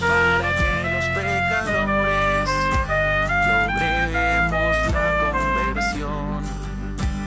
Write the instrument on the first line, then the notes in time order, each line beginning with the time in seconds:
trumpet
0.01 A#4
0.42 D5
0.83 E5
1.22 F5
1.66 D#5
1.86 D5
2.46 C5
2.88 D#5
3.28 F5
3.67 G5
4.13 F5
4.51 D#5
4.94 D5
5.33 C5
5.75 F5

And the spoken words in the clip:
para que los pecadores logremos la conversión.